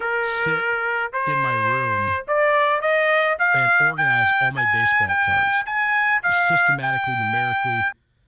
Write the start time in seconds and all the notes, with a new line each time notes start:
0.00 A#4
1.12 C5
2.27 D5
2.81 D#5
3.38 F5
3.96 G5
4.55 G#5
5.08 G5
5.65 G#5
6.22 F5
6.81 G5